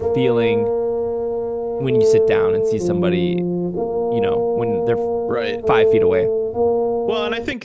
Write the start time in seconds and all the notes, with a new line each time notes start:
0.00 A#3
1.87 A3
2.79 F3
3.76 A#3
5.62 A3
6.53 A#3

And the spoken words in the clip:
feeling when you sit down and see somebody, you know, when they're right. five feet away. Well, and I think